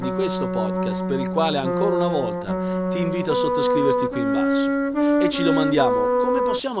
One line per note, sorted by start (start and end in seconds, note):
0.00 1.62 F#3
1.62 2.44 F3
2.47 3.27 F#3
3.27 4.09 B3
4.10 4.92 C#4
4.93 5.32 D4
5.32 5.73 C#4
5.76 6.58 B3